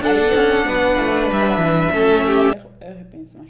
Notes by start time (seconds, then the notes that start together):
0.00 D4 A4 F#5
0.34 C#4
0.65 B3 B4
0.99 A3
1.31 G3 E5
1.57 E3
1.92 A3 C#4 A4
2.26 G4